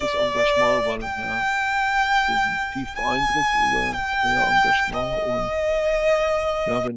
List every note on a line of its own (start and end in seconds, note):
0.00 0.97 D5
1.01 2.95 G5
2.95 3.93 G#5
3.93 4.91 G5
4.93 6.88 D#5